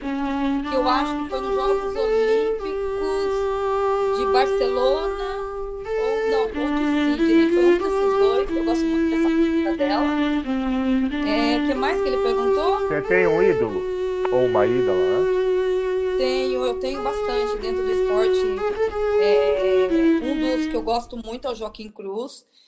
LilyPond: \new Staff \with { instrumentName = "viola" } { \time 4/4 \tempo 4 = 92 cis'4 d'4 g'4 a'4 | g'1~ | g'4 a'4 d'4 e'8 f'8 | g'4 e'2 d'4 |
c'4 d'4 g'2 | a'4 fis'2.~ | fis'2 gis'4 fis'4~ | fis'8 gis'16 a'16 gis'4 fis'8 e'8 dis'4 | }